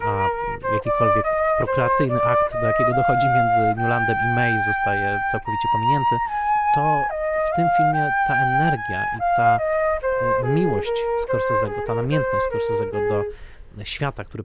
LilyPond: \new Staff \with { instrumentName = "flute" } { \time 4/4 \tempo 4 = 144 ais'4. c''8 d''4 dis''4 | c''4 d''4 dis''4 f''4~ | f''4 g''2.~ | g''4 ais''2 gis''4~ |
gis''4 dis''4 f''4 g''4~ | g''4 gis''4 f''4 dis''4 | c''4 gis'4 ais'4 c''4 | gis'8 ais'8 c''4 ais'4 gis'4 | }